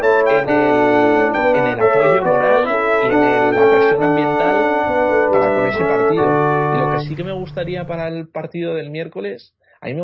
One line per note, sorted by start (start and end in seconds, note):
0.00 0.44 A3
0.00 0.44 E4
0.00 0.44 C#5
0.00 0.24 A5
0.25 0.47 G5
0.44 1.76 D4
0.44 1.12 D4
0.44 1.33 A4
0.44 1.33 F#5
1.14 1.36 C#4
1.33 1.77 B3
1.33 1.78 B4
1.33 1.54 G5
1.54 1.76 F#5
1.77 2.21 A3
1.77 2.01 A4
1.77 2.23 C#5
1.77 2.23 E5
2.01 2.20 G4
2.20 2.67 B3
2.20 2.63 F#4
2.20 2.69 B4
2.20 2.66 D5
2.63 3.10 C#4
2.63 3.07 E4
2.63 3.09 E5
2.70 4.87 A4
3.09 3.54 D4
3.09 3.51 F#5
3.51 3.98 A3
3.51 3.96 C#4
3.51 3.96 G5
3.96 5.73 D4
3.96 4.42 D4
3.96 5.32 F#5
4.42 4.86 C#4
4.86 5.08 B3
4.86 5.76 B4
5.09 5.29 A3
5.29 5.73 G3
5.29 6.16 E5
5.73 6.17 A3
5.73 6.17 C#4
5.73 7.08 A4
6.16 7.08 D3
6.16 7.05 F#4
6.16 7.04 D5